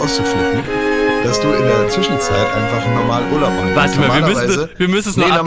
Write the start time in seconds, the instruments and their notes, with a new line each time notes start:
0.00 cello A#3, viola C#4, violin A#4 F#5
0.65 cello C4, viola D#4, violin G#4 G#5
1.26 cello G#3, viola G#4, violin C5 D#5
1.87 cello C#4, violin C#5 F5
2.20 cello B3
2.50 cello A#3, viola C#4
2.82 cello G#3, violin B4
3.12 cello F#3, violin A#4 F#5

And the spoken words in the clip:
auszuflippen, dass du in der Zwischenzeit einfach normal Urlaub machen kannst. Warte mal, wir müssen- wir müssen es noch Nee, abbinden.